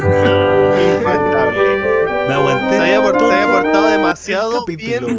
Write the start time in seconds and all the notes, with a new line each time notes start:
0.00 G2 B3 D4 G4
0.51 G3
1.02 F#3 D4 D5
1.09 A4
1.54 G3 G4 B4
1.81 A3 C5
2.06 B3 D5 G5
2.34 G3 F4 B4
2.59 C4 D#4 C5
3.12 D4 F4 F5
3.38 A#4
3.62 D#4 G5